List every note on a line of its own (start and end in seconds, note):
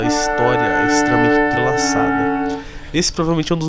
0.00 0.86 D4
0.00 1.74 D4
0.00 2.65 A4
0.00 2.61 F#5
0.86 2.60 D3
1.74 2.61 C#4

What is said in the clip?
a história é extremamente enlaçada. Esse provavelmente é um dos